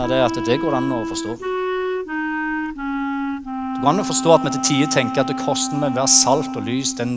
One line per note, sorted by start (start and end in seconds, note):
0.01 1.37 E4
1.39 2.05 F#4
2.05 2.73 D#4
2.74 3.42 C#4
3.42 7.15 C4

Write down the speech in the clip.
er det at det går an å forstå. Det går an å forstå at vi til tider tenker at det koster med å være salt og lys, den